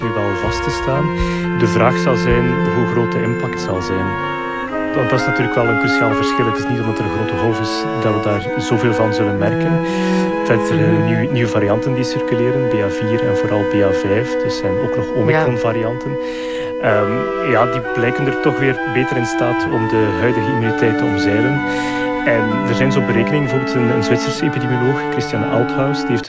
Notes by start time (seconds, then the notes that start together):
0.00 A#3 F4 A#4 C#5
0.93 F3 C5
1.42 A4
3.73 A#3 A#4 C#5
4.19 C4
4.68 D#4 G#4 D#5
5.18 F5
5.41 F#5
5.61 C#4 F5
6.10 C#5
6.56 G#5
6.79 E4
7.04 B3
7.48 A3 C#5 F#5
8.42 B3 D#4 B4
9.36 E3 E4 G#5
9.88 F#3
10.30 G#3
10.79 E3
11.24 B3 D#4 F#5
16.86 E4 G4 E5
17.81 D#4 F#4 F#5
18.74 E4 G5
19.68 C#4 A4 A5
20.58 D4 F#5
21.55 B3 B4
22.49 G3 E5
23.44 A3 C#4 A4
24.34 D3 D4 F#5
25.31 C#4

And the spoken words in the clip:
nu wel vast te staan. De vraag zal zijn hoe groot de impact zal zijn. Want dat is natuurlijk wel een cruciaal verschil. Het is niet omdat er een grote golf is dat we daar zoveel van zullen merken. Er zijn mm -hmm. nieuwe, nieuwe, varianten die circuleren, BA4 en vooral BA5. Dus zijn ook nog Omicron-varianten. Ja. Um, ja, die blijken er toch weer beter in staat om de huidige immuniteit te omzeilen. En er zijn zo berekeningen, bijvoorbeeld een, een Zwitserse epidemioloog, Christian Althaus, die heeft